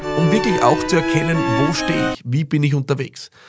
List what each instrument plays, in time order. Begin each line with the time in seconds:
0.00 cello D3, viola F#4, violin D5 A5
0.46 cello D#4, violin B4
0.88 viola E4, cello E4, violin G#5
1.32 cello C#4, violin C#5 A5
1.72 cello C4, viola D#4, violin D#5 G#5
1.95 violin F#5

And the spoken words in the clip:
um wirklich auch zu erkennen, wo stehe ich, wie bin ich unterwegs,